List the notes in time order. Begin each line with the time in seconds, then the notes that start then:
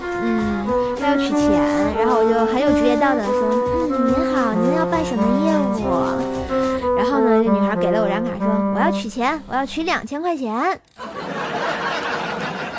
0.00 F4
0.65 B3
0.98 C#4
1.29 D4
1.92 A3
2.57 D4
3.24 B3
3.88 C4
4.51 F3
5.15 G3
5.80 C3
6.48 C4
6.80 B3
7.11 A3
7.45 G3
7.73 F3
8.38 G3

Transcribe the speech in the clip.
嗯。她要取钱，然后我就很有职业道德的说：“嗯，您好，您要办什么业务？”然后呢，这女孩给了我张卡，说：“我要取钱，我要取两千块钱。”